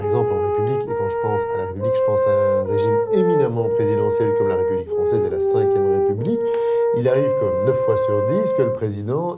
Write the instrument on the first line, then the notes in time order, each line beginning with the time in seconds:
horn
0.00 G#4
0.87 A#4
1.79 C5
2.65 A#4
3.06 A4
3.55 A#4
4.86 G#4
5.28 G4
6.18 A#4
7.05 C5